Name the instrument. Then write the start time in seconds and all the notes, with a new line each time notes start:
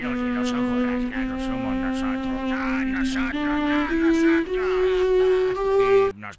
viola
0.00 B3
1.12 C4
3.32 D4
3.89 E4
4.46 F#4
5.55 G4